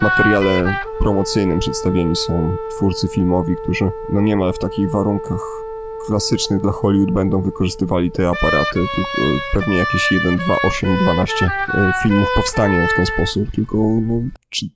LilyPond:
\new Staff \with { instrumentName = "oboe" } { \time 4/4 \tempo 4 = 144 fis'4 b'8 g'8 a'2~ | a'1~ | a'1~ | a'1~ |
a'1 | d''4 cis''2 d''4~ | d''4 cis''4 b'4 a'8 g'8 | fis'4 b'4 a'2 | }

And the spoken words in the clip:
materiale promocyjnym przedstawieni są twórcy filmowi, którzy no niemal w takich warunkach klasycznych dla Hollywood będą wykorzystywali te aparaty, tylko pewnie jakieś 1, 2, 8, 12 y, filmów powstanie w ten sposób, tylko no, czy